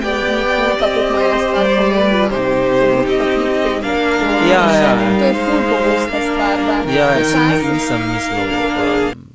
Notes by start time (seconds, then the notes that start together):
0.00 B3 G4 D5 G5
0.78 C4 D#5
1.17 C5
1.54 G3 D5
1.94 B4
2.09 F4
2.29 C3 D#4 G4 C5
3.06 C4 D#5
3.81 A#3 D4 A#4 F5
4.23 G#3
4.57 G3 D#4 D#5
4.98 F5
5.32 G#3 C5
6.08 A#3 D4 A#4
6.84 D#3 D#4 G5
7.60 A#3 F5
8.36 D4
8.75 G#4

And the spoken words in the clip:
mu ni kul, cool, pa koliko mu je ena stvar pomembna. Ta drug pa kljub temu to odpiše. Ja, ja, ja. To je ful pogosta stvar. Da Ja, se ni, včasih- nisem mislil um,